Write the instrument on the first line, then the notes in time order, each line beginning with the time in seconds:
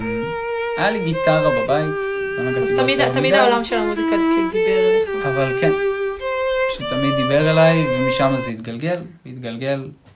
violin
0.00 A#4
1.12 C5
1.67 G4
3.69 F4
3.96 E4
4.53 A4
5.06 G4
6.19 C5
6.80 D5
7.37 C5